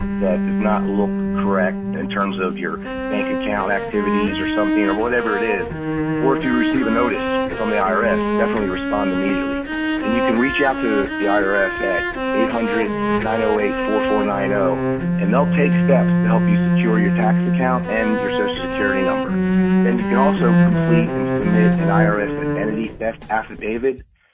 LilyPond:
\new Staff \with { instrumentName = "cello" } { \time 4/4 \tempo 4 = 84 g1 | c'4 ais8 gis8 dis'4 ais4 | dis4 dis'8 cis'8 c'8 ais8 gis4 | cis'4. dis'8 c'8 f'8 cis'8 dis'8 |
f'4 c'8 ais8 gis8 ais8 c'4 | c4 f2.~ | f4 b4 c'4 fis4 | g8 f8 e8 c8 f8 e8 d4 | }